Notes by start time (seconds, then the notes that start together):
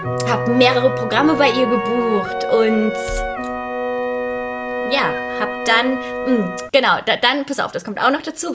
0.00 B2 F#4 B4 D#5
1.14 F#3 A#4 C#5
2.24 A#3 C#5 F#5
3.35 B3 B4 D#5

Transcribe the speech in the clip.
habe mehrere Programme bei ihr gebucht und ja, hab dann, mh, hm, genau, da, dann, pass auf, das kommt auch noch dazu,